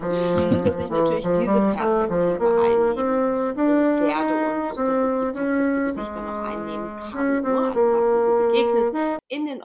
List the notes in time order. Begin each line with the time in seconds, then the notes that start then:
0.00 F3
0.89 E3
1.23 F3
1.45 G3
1.78 A3
2.09 F3
2.38 A#3
2.95 C4
3.55 D4
4.15 D#4
4.76 C4
5.33 C#4
5.96 G#3
7.12 C#4
7.43 C4
7.74 A#3
8.92 D#4